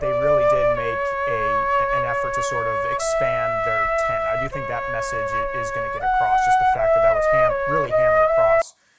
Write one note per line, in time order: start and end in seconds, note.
0.00 0.74 D5
0.74 2.99 C#5
2.99 4.49 E5
4.51 6.00 C#5
6.00 6.75 F#5
6.76 7.14 E5
7.14 7.49 D#5
7.49 7.86 C#5
7.89 8.26 D#5
8.26 8.62 E5